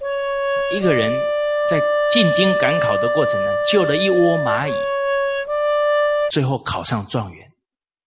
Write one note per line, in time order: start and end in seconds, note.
0.00 0.81 C#5
0.81 4.61 D5
4.62 5.47 C#5
5.47 6.30 D5